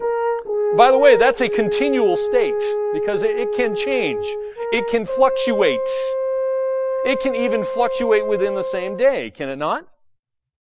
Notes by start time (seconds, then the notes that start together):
0.00 A#4
0.45 G#4
0.90 A#4
1.36 G#4
4.56 A#4
5.05 C5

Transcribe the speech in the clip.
By the way, that's a continual state because it, can change. It can fluctuate. It can even fluctuate within the same day, can it not?